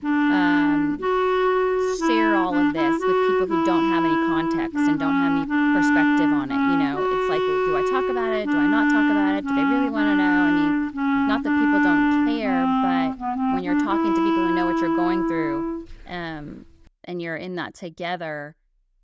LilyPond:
\new Staff \with { instrumentName = "clarinet" } { \time 4/4 \tempo 4 = 121 d'2 fis'2 | e'4 d'8 e'8 fis'4 e'4~ | e'4. d'8 cis'4 d'4~ | d'4 cis'4 fis'2~ |
fis'4 d'2 cis'4 | d'2 cis'4 d'4~ | d'4 c'4. b8 c'8 d'8 | e'1 | }